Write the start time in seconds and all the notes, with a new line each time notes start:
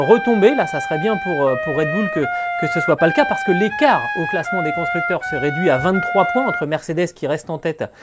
0.00 G5
1.46 D#5
2.21 F5
2.97 G5
3.69 G#5
4.44 F5
5.20 F#5
5.93 F5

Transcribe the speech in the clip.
retombé. Là, ça serait bien pour, euh, pour Red Bull que, que ce ne soit pas le cas parce que l'écart au classement des constructeurs se réduit à 23 points entre Mercedes qui reste en tête